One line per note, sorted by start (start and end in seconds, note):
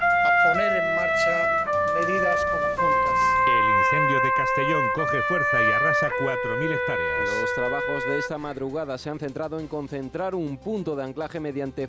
0.00 0.55 F5
0.55 1.66 E5
1.66 2.77 D5
2.77 4.97 C5
4.97 6.09 D5
6.10 8.32 B4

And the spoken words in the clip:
a poner en marcha medidas conjuntas. El incendio de Castellón coge fuerza y arrasa 4.000 hectáreas. Los trabajos de esta madrugada se han centrado en concentrar un punto de anclaje mediante